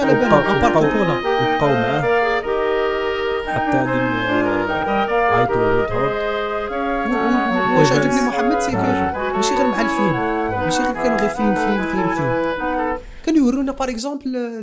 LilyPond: <<
  \new Staff \with { instrumentName = "flute" } { \time 4/4 \tempo 4 = 148 g''2 gis''4 g''4 | f''2 dis''2~ | dis''8 g''4 gis''2 g''8~ | g''8 f''4 dis''2~ dis''8~ |
dis''8 f''4 fis''4 a''4 gis''8~ | gis''8 f''4 fis''4 gis''8 a''4 | gis''4 fis''2 e''4 | fis''4 gis''2 fis''4 | }
  \new Staff \with { instrumentName = "oboe" } { \time 4/4 ais'2 dis''2~ | dis''4 d''4 ais'2~ | ais'4. c''4. ais'4 | dis''8 d''4 ais'4 c''4.~ |
c''8 cis''2.~ cis''8~ | cis''4 b'8 a'4 b'8 cis''4~ | cis''2 b'8 fis'8 gis'4 | b'4. a'8 b'4. a'8 | }
  \new Staff \with { instrumentName = "clarinet" } { \time 4/4 dis'8 f'8 g'8 f'8 dis'8 f'8 g'8 dis'8 | c''4 ais'8 gis'8 g'2~ | g'8 dis'2 f'4 dis'8 | ais'4 gis'8 g'4 gis'4.~ |
gis'4. cis'4 fis'4.~ | fis'8 gis'4 cis'4 fis'4. | e'2 dis'4 b4 | dis'4 e'2 dis'4 | }
  \new Staff \with { instrumentName = "bassoon" } { \time 4/4 dis4 dis'8 d'8 c'4 ais4 | a4 ais4 dis2~ | dis8 dis'8 d'8 c'4 d'4 dis'8 | g8 ais4 dis4 gis4.~ |
gis8 cis'4 a8 gis8 fis4 cis'8~ | cis'8 cis4 fis4 gis8 a8 b8 | cis'8 b8 a4 b4 e4 | b8 a8 gis8 fis8 e4 b4 | }
>>